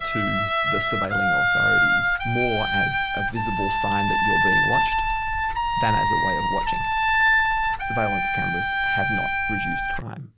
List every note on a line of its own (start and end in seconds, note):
0.00 1.08 E5
1.09 2.19 F5
2.19 3.30 G5
3.35 5.55 A5
5.55 6.66 A#5
6.66 7.77 A5
7.79 10.01 G5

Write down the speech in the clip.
to the surveilling authorities more as a visible sign that you're being watched than as a way of watching. Surveillance cameras have not reduced crime.